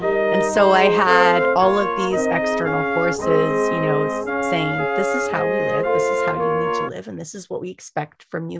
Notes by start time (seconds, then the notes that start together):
0.00 G3 D#4 A#4 D#5
0.54 G#3 G#4 C5
1.05 A3 C4 C5 F5
1.58 A#3 F4 A#4 C#5
2.10 C4 D#4 D#5
2.39 G#4
2.64 C#4 F5
3.18 G#3 C4 D#5
4.23 C#4 F5
4.78 G#4 C#5
5.31 G#3 C5 D#5
5.83 A3 F4 F5
6.36 A#3 A#4 C#5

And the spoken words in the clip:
and so i had all of these external forces you know saying this is how we live. This is how you need to live and this is what we expect from you.